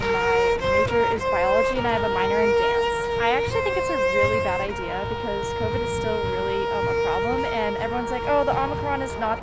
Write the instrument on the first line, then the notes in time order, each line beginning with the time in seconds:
violin
0.00 A#4
0.60 C5
0.87 A#4
1.19 C5
1.75 A#4
3.50 C5
4.69 A#4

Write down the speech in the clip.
my major is biology and I have a minor in dance. I actually think it's a really bad idea because COVID is still really um, a problem and everyone's like, oh, the Omicron is not